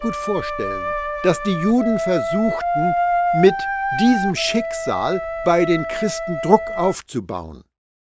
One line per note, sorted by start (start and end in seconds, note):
0.00 1.73 D5
1.76 2.59 E5
2.59 3.45 F5
3.45 4.32 G5
4.35 6.95 E5